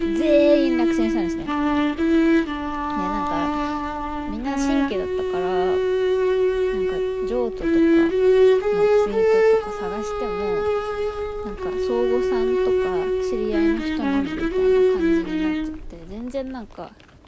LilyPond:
\new Staff \with { instrumentName = "viola" } { \time 4/4 \tempo 4 = 122 e'2. d'4 | e'4 d'2.~ | d'4 cis'4 fis'2~ | fis'2.~ fis'8 e'8~ |
e'8 fis'4 gis'4 a'4 gis'8~ | gis'2.~ gis'8 fis'8~ | fis'2.~ fis'8 e'8 | dis'8 cis'8 dis'16 e'16 fis'4 e'8 dis'4 | }